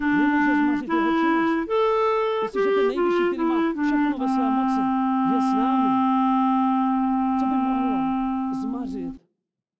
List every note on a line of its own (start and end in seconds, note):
0.00 0.83 D4
0.87 1.66 E4
1.66 2.50 A4
2.53 2.93 G4
2.93 3.34 F4
3.34 3.74 E4
3.74 4.14 D4
4.14 9.14 C4